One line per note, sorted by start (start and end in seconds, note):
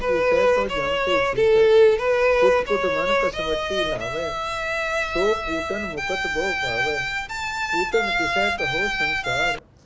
0.00 0.66 B4
0.69 1.35 C#5
1.35 1.98 A4
1.98 2.64 B4
2.66 3.32 C#5
3.32 3.98 D#5
4.00 5.96 E5
5.96 7.28 G5
7.28 7.92 A5
7.92 8.57 F5
8.57 9.23 G5
9.23 9.56 F5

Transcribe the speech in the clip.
ਕੂਟੈ ਤੋ ਜਮ ਤੇ ਛੂਟੈ, ਕੁਟ ਕੁਟ ਮਨ ਕਸਵੱਟੀ ਲਾਵੇ, ਸੋ ਕੂਟਨ ਮੁਕਤ ਬੋ ਪਾਵੇ। ਕੂਟਨ ਕਿਸੈ ਕਹੋ ਸੰਸਾਰ,